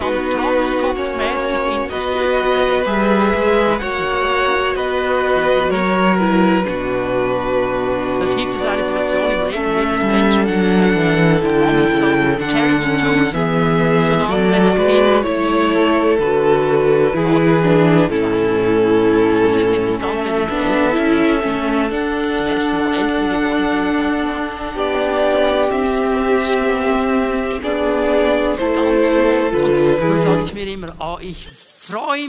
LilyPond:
<<
  \new Staff \with { instrumentName = "violin" } { \time 4/4 \tempo 4 = 63 b'4 cis''4 dis''4 e''4 | fis''4 dis''4 cis''8 b'4.~ | b'4 d''4 e''4 fis''4 | g''4 fis''4 e''4 d''4 |
cis''4 b'2 a'4~ | a'4 e''2 fis''4~ | fis''2 d''4 e''4~ | e''4 d''4 c''4 b'4 | }
  \new Staff \with { instrumentName = "violin" } { \time 4/4 fis'2 b'2 | cis''4 b'4 ais'4 fis'4~ | fis'2 a'2~ | a'2 gis'4 a'8 b'8 |
cis''8 a'4. gis'4 e'4~ | e'4 a'2.~ | a'2 g'2~ | g'4 gis'4 a'4. gis'8 | }
  \new Staff \with { instrumentName = "viola" } { \time 4/4 dis'4 cis'4 fis'4 gis'4 | fis'2~ fis'8 e'8 d'4~ | d'2 cis'4 d'4 | e'4 d'8 cis'8 b4 fis'4 |
e'4 fis'4 e'8 d'8 cis'4~ | cis'4. d'8 e'8 cis'8 d'4~ | d'2. c'4~ | c'4 d'4 e'4 f'8 e'16 d'16 | }
  \new Staff \with { instrumentName = "cello" } { \time 4/4 b4 ais4 b4 g8 gis8 | ais4 b4 fis4 b,4~ | b,4 b4 a8 g8 fis8 e8 | d8 cis8 d4 e4 fis8 gis8 |
a4 d4 e4 a,4~ | a,4 a8 b8 cis'8 a8 d'4~ | d'2 b4 c'4~ | c'4 b4 a4 d8 e8 | }
>>